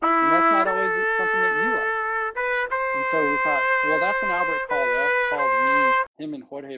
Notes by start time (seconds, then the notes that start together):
0.02 E4
0.65 A4
2.35 B4
2.70 C5
4.69 B4
5.37 C5